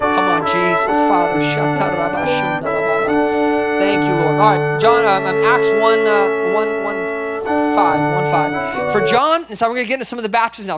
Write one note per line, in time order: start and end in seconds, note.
0.00 0.42 D4
0.00 0.41 F#4
0.00 2.17 A4
0.00 0.43 D5
0.41 0.86 C#4
0.41 0.84 E4
0.41 0.87 E5
0.87 1.31 D4
0.87 2.64 D4
0.87 2.16 F#5
1.31 1.74 D3
1.74 2.18 C#4
2.16 2.61 B3
2.16 2.62 B4
2.16 2.60 G5
2.61 3.04 C#4
2.61 3.06 E4
2.61 8.76 A4
2.61 3.08 E5
3.06 4.81 D4
3.06 3.93 D4
3.06 4.81 F#5
3.93 4.81 D3
4.81 7.44 A3
4.81 7.44 C#4
4.81 7.43 E5
7.45 8.52 D4
7.45 7.90 D4
7.45 9.18 F#5
7.90 8.32 D3
8.32 8.51 D4
8.51 8.73 C#4
8.51 8.74 E4
8.74 8.96 B3
8.74 9.18 F#4
8.74 8.97 D5
8.96 9.18 A3
8.96 9.18 C#5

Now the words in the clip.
Come on, Jesus. Father. Thank you, Lord. All right. John, um, um Acts 1, uh, 1, 1 5, 1 5. For John, and so we're going to get into some of the baptisms now.